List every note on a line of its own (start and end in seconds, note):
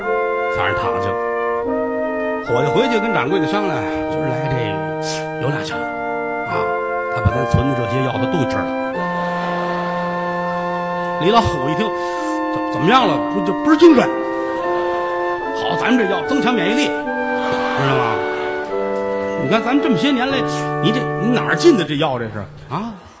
0.00 0.80 A3
0.00 1.65 F4
0.00 0.85 C5
0.00 0.81 F5
0.80 1.61 A#3
0.80 2.05 A#4
0.80 1.64 D5
1.64 2.45 C4
1.64 2.45 D#4
1.64 2.45 D#5
2.05 2.45 A4
2.45 3.25 A#3
2.45 3.26 D4
2.45 6.50 A#4
2.45 3.26 F5
3.25 4.06 D#4
3.25 5.69 D#4
3.25 5.69 G5
4.08 5.71 D#3
5.69 6.52 A#3
5.69 6.49 D4
5.69 7.30 F5
6.49 7.32 A3
6.49 8.11 F4
6.49 7.29 C5
7.29 8.13 A#3
7.29 8.10 D5
7.29 8.92 G5
8.13 8.93 C4
8.13 8.95 E4
8.13 12.97 C5
8.92 11.36 F3
8.92 13.83 F4
8.92 12.98 A5
11.36 12.16 F4
12.16 12.97 D#4
12.97 13.80 D4
12.97 13.78 D5
12.97 14.61 A#5
13.79 14.61 E4
13.79 14.58 G4
13.79 15.41 C5
14.58 15.39 F4
14.58 15.44 F4
14.58 15.83 A5
15.41 16.26 C#4
15.41 16.24 E4
15.41 17.03 A4
15.85 16.22 G5
16.22 19.49 D4
16.22 17.04 D4
16.22 17.03 F#5
17.04 17.85 B3
17.04 17.86 B4
17.04 17.84 G5
17.84 18.68 A3
17.84 18.68 F#4
17.84 18.66 F#5
18.68 19.45 G3
18.68 19.49 B4
18.68 20.29 E5
19.45 20.26 A3
19.45 20.27 C#4
19.45 21.92 A4
20.27 21.92 D3
20.27 21.90 F#4
20.27 21.91 D5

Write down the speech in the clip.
三人躺下去了。伙计回去跟掌柜的商量，今儿来这个有两下子啊，他把咱存的这些药他都吃了。李老虎一听，怎怎么样了？不就不是精神？好，咱们这药增强免疫力，知道吗？你看咱们这么些年来，你这你哪儿进的这药？这是啊，